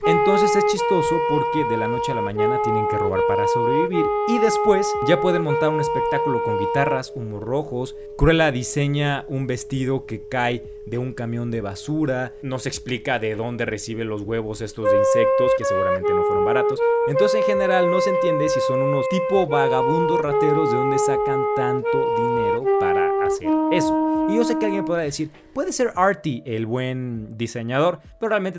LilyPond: \new Staff \with { instrumentName = "saxophone" } { \time 4/4 \tempo 4 = 77 gis'4 ais'2 gis'4 | ais'4 gis'2 ais'4~ | ais'4 gis'2.~ | gis'1~ |
gis'2. c''4 | cis''8 gis'4 ais'8 c''2~ | c''4 ais'4 gis'2 | ais'4 g'4 dis'2 | }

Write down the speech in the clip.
Entonces es chistoso porque de la noche a la mañana tienen que robar para sobrevivir y después ya pueden montar un espectáculo con guitarras, humos rojos. Cruella diseña un vestido que cae de un camión de basura, nos explica de dónde recibe los huevos estos de insectos que seguramente no fueron baratos. Entonces en general no se entiende si son unos tipo vagabundos rateros de dónde sacan tanto dinero para hacer eso. Y yo sé que alguien podrá decir, puede ser Artie el buen diseñador, pero realmente